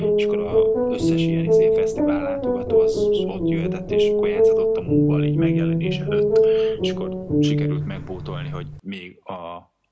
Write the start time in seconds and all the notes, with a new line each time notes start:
0.00 G#3
0.51 A3
0.74 B3
0.99 E3
1.46 A3
1.96 D4
2.19 C#4
2.42 B3
2.69 A3
2.95 G#3
3.16 F#3
3.39 E3
3.62 F#3
3.89 G#3
4.35 A3
4.88 D3
5.35 E3
5.82 F#3
6.06 G#3
6.30 A3
6.80 F#3
7.29 D3